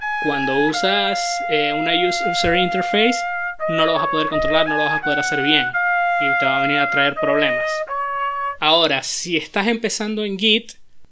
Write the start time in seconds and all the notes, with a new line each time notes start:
0.00 G#5
0.72 F5
3.59 D#5
3.94 C#5
4.31 D#5
4.65 G#5
5.02 F#5
5.72 F5
7.15 D#5
7.87 C#5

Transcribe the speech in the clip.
cuando usas eh, una user interface no lo vas a poder controlar, no lo vas a poder hacer bien y te va a venir a traer problemas. Ahora, si estás empezando en Git,